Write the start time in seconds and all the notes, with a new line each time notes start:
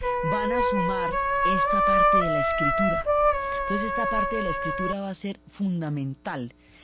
0.02 B4
1.11 C#5
1.66 D5
2.20 E5
3.05 D5
3.32 C#5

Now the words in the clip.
van a sumar esta parte de la escritura. Entonces esta parte de la escritura va a ser fundamental